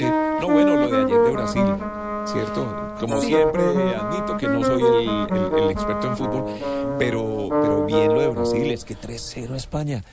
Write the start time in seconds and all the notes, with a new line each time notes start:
0.00 D#4
0.47 D4
0.89 C4
1.09 A#3
1.33 G#3
1.54 G3
1.79 G#3
3.07 C#3
3.30 D#3
3.54 F3
3.73 F#3
3.96 G#3
4.41 C#4
4.60 C4
4.79 A#3
5.05 G#3
5.29 F#3
5.49 D#3
5.75 G#3
6.17 G#2
6.59 C#3
7.49 D3
7.89 D#3
8.33 A#2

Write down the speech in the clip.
Eh, no, bueno, lo de ayer de Brasil. ¿Cierto? Como Sí. siempre admito que no soy el, el- el experto en fútbol, pero, pero bien lo de Brasil, es que 3-0 a España.